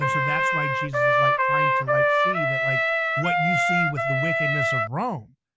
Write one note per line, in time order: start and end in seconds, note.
0.00 0.91 C5
0.93 1.38 D5
1.38 1.84 C5
1.87 2.33 D5
2.34 3.23 E5
3.23 3.93 F5
3.96 4.87 E5